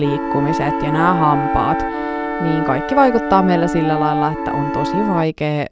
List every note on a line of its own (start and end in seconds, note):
0.00 1.90 C#4
0.00 2.39 E4
0.00 5.23 A4
0.00 0.96 A5
0.96 1.90 G5
1.90 4.29 D4
1.90 3.80 F#5
2.40 4.30 D4
3.81 4.29 G5
4.29 5.23 C#4
4.29 5.23 E4
4.29 5.23 A5